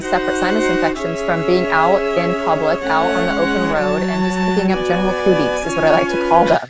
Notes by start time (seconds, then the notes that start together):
0.00 D#4 F#4 C5 F#5
0.94 C#4 G#4 C#5 E5
2.81 A3 C#4 F#5
3.29 G#3
3.74 F#3 F#4 A5
4.69 B3 D5 G#5
5.62 C#4 F4 C#5
6.09 B4